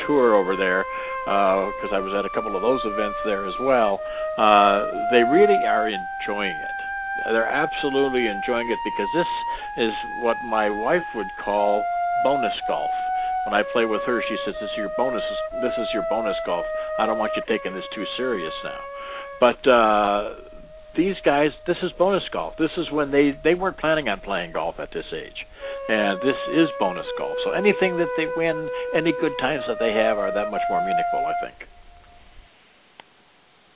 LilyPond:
\new Staff \with { instrumentName = "flute" } { \time 4/4 \tempo 4 = 61 c''2 d''2 | dis''4 f''4 g''2~ | g''8. ais''4 gis''2 f''16~ | f''8. fis''4 cis''4 dis''4 e''16~ |
e''8. dis''4 cis''2 dis''16~ | dis''1~ | dis''2 cis''4. b'8~ | b'2 dis''4 f''4 | }